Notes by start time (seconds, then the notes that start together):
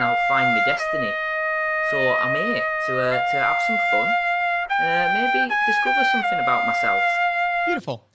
0.00 F5
0.78 D#5
3.10 F5
4.69 G5
5.49 G#5
5.86 G5
6.22 F5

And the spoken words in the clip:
I'll find my destiny. So I'm here to uh, to have some fun and uh, maybe discover something about myself. Beautiful.